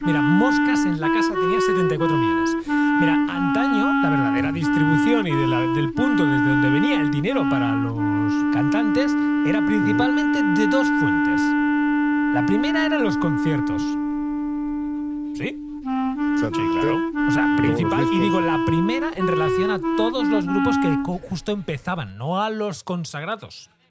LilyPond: \new Staff \with { instrumentName = "clarinet" } { \time 4/4 \tempo 4 = 91 d'4. e'8 fis'4 e'4 | d'4 cis'2 d'4 | e'4 d'2 cis'4 | d'1~ |
d'1~ | d'1 | c'8 d'8 e'4 d'4 e'4~ | e'4 fis'4 e'8 d'8 cis'4 | }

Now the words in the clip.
Mira, Moscas en la casa tenía 74 millones. Mira, antaño, la verdadera distribución y de la- del punto desde donde venía el dinero para los cantantes era principalmente de dos fuentes. La primera eran los conciertos. ¿Sí? Sí, claro. O sea, principal, y digo la primera en relación a todos los grupos que justo empezaban, no a los consagrados,